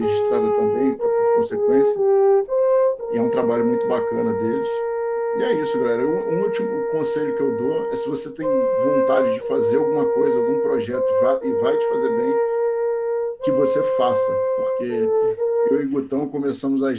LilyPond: \new Staff \with { instrumentName = "horn" } { \time 4/4 \tempo 4 = 121 gis'2 ais'4 gis'4 | g'4 c''4 ais'2~ | ais'1~ | ais'1~ |
ais'4 c''2 ais'4~ | ais'2 c''4 ais'4~ | ais'2. c''4~ | c''2 a'4 ais'4 | }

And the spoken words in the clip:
Registrada também, por consequência e é um trabalho muito bacana deles. E é isso, galera. Um, último conselho que eu dou é se você tem vontade de fazer alguma coisa, algum projeto e vai, te fazer bem, que você faça, porque é. eu e Gutão começamos as